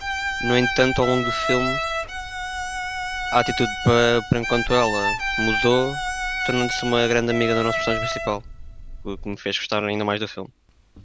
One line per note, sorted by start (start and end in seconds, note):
0.00 1.01 G5
1.01 2.05 E5
2.08 4.42 F#5
4.42 4.68 G5
4.69 5.19 A5
5.19 5.69 G5
5.69 7.25 F#5
7.29 8.33 E5